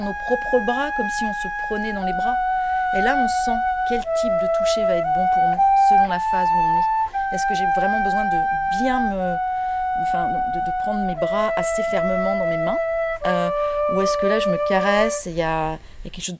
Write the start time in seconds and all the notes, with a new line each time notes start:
0.00 G#5
1.99 F#5
4.04 E5
5.03 F#5
5.56 G5
6.07 A5
7.12 G5
9.14 F#5
11.15 E5
13.20 D5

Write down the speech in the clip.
nos propres bras, comme si on se prenait dans les bras. Et là, on sent quel type de toucher va être bon pour nous, selon la phase où on est. Est-ce que j'ai vraiment besoin de bien me. Enfin, de, prendre mes bras assez fermement dans mes mains euh, Ou est-ce que là, je me caresse et il y a, quelque chose